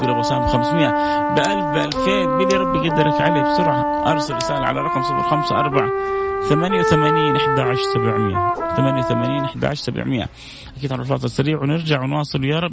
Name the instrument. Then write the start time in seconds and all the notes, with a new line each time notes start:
trombone
0.00 D4
1.91 C4
2.87 D4
4.28 E4
4.76 F4
5.71 G4
6.69 A4
7.62 G4
8.33 F4
8.58 E4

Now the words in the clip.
قول أبو سام 500 ب 1000 ب 2000 بلي ربي قدرك عليه بسرعة. أرسل رسالة على رقم 054 88 11 700 88 11 700 أكيد على الفاصل السريع ونرجع ونواصل يا رب.